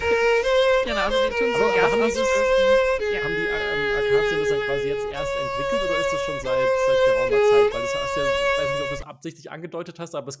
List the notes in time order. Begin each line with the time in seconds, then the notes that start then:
0.00 A#4
0.42 C5
0.87 D5
1.09 C5
1.30 A#4
2.14 C5
2.99 G#4
5.14 C#5
6.45 C5
7.29 G#4
7.71 C#5